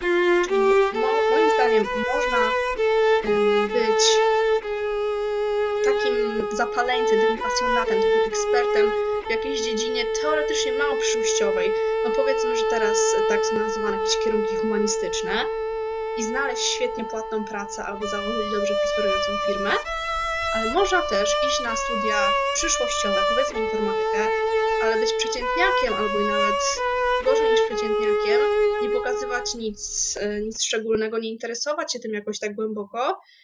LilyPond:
\new Staff \with { instrumentName = "violin" } { \time 4/4 \tempo 4 = 65 f'8 g'8 a'4 b'4 a'8 gis'8 | a'4 gis'2~ gis'8 a'8 | b'8 a'8 gis'4 a'2~ | a'1~ |
a'2.~ a'8 d''8~ | d''4. e''4 d''4 cis''8~ | cis''8 d''4 a'2 b'8 | cis''4 b'8 a'8 gis'2 | }